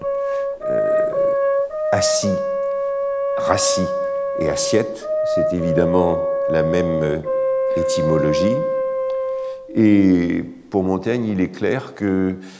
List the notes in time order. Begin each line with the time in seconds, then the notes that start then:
0.00 C#5
0.60 D#5
1.12 C#5
1.69 D#5
2.22 C#5
5.01 D#5
5.57 C#5
7.23 C5